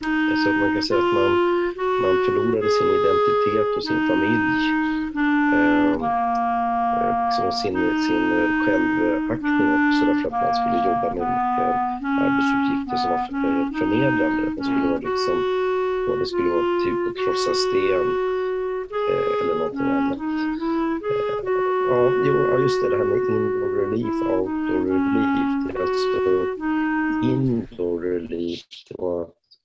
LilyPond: \new Staff \with { instrumentName = "clarinet" } { \time 4/4 \tempo 4 = 70 dis'4 f'4 fis'4 gis'4~ | gis'8 dis'4. d'4 ais4~ | ais4 dis'2 d'4 | ais4 b4 cis'4 b8 cis'8 |
dis'4 cis'8 fis'4. f'4 | fis'2 gis'4 cis'8 dis'8 | e'8 gis'8 fis'2. | e'8 dis'8 cis'4 fis'4 dis'4 | }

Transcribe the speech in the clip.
Så att man kan säga att man, man förlorade sin identitet och sin familj. Liksom sin, sin självaktning också därför att man skulle jobba med eh, arbetsuppgifter som var förnedrande. Man skulle mm. vara liksom, det skulle vara typ att krossa sten eh, eller någonting annat. Eh, ja, jo, just det, det här med indoor relief, outdoor relief. Det är alltså indoor relief, det var att